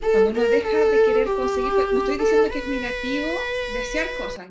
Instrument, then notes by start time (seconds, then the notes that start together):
viola
0.02 A4
0.35 A#4
0.63 A4
1.26 G4
2.19 A4
2.49 B4